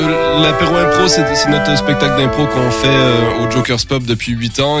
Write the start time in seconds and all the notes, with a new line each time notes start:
0.00 E3 G4 B4 E5
0.38 C#5
0.70 D3 A4 D5 F#5
1.09 E5 G5
1.28 A5
1.44 G3 B4 G5
1.83 D5 F#5
2.19 A3 E4 C#5 E5